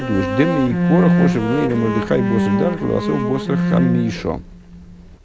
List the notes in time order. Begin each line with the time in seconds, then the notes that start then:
0.00 C4
0.70 F3
1.35 A#3
1.72 G#3
2.07 G3
2.78 G#3
3.45 F3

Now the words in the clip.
душ. Деми и кора хошев лейла мордыхай босса дарт ласов босса хамишо.